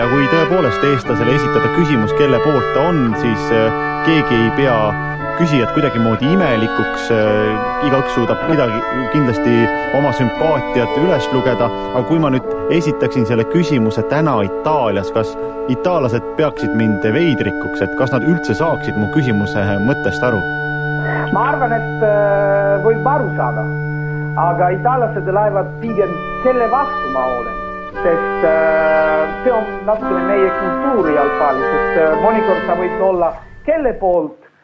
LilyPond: <<
  \new Staff \with { instrumentName = "oboe" } { \time 4/4 \tempo 4 = 58 d''8 e''8 fis''4 e''4 d''4~ | d''4 e''4 fis''4 d''4 | e''4 fis''2 e''4~ | e''1 |
fis''1~ | fis''1~ | fis''4 d''2 b'4~ | b'4 g'4 d''4 c''4 | }
  \new Staff \with { instrumentName = "oboe" } { \time 4/4 b'8 cis''8 d''4 cis''4 a'4~ | a'4. b'8 cis''4 b'4~ | b'8 a'4. b'2 | a'1~ |
a'1~ | a'1~ | a'2. g'4~ | g'4 e'4 fis'8 g'8 a'4 | }
  \new Staff \with { instrumentName = "trombone" } { \time 4/4 g'4 a'4. g'8 fis'4~ | fis'4 e'4 cis'4 fis'4 | e'4 d'2. | cis'1 |
d'1~ | d'1~ | d'1~ | d'4 c'4. ais8 a4 | }
  \new Staff \with { instrumentName = "tuba" } { \time 4/4 g4 d4 a4 d4~ | d4 cis'4 ais4 b4 | cis'4 d'8 cis'8 b8 a8 g4 | a1 |
d'2 d2~ | d1~ | d4 fis2 g4~ | g4 c'4 a8 g4 fis8 | }
>>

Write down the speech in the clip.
Ja kui tõepoolest eestlasele esitada küsimus, kelle poolt ta on, siis eh, keegi ei pea küsijat kuidagimoodi imelikuks, äh, igaüks suudab midagi, kindlasti oma sümpaatiat üles lugeda, aga kui ma nüüd esitaksin selle küsimuse täna Itaalias, kas itaallased peaksid mind veidrikuks, et kas nad üldse saaksid mu küsimuse mõttest aru? ma arvan, et äh, võib aru saada, aga itaallased lähevad pigem selle vastu, ma olen sest äh, see on natukene meie kultuur jalgpalli, sest mõnikord sa võid olla kelle poolt